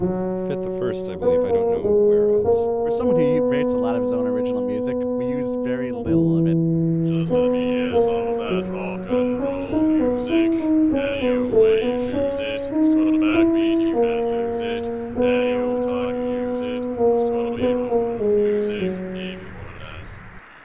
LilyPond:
\new Staff \with { instrumentName = "tuba" } { \time 4/4 \tempo 4 = 99 fis2 b8 ais8 gis4 | ais4 b2.~ | b2 e2 | b4 ais4 fis4 b8 cis'8 |
dis'8 b8 e'8 dis'8 cis'8 b8 a8 b8 | cis'4 dis'4 e'4 ais4~ | ais4 b2. | ais4 b8 ais8 gis4 fis4 | }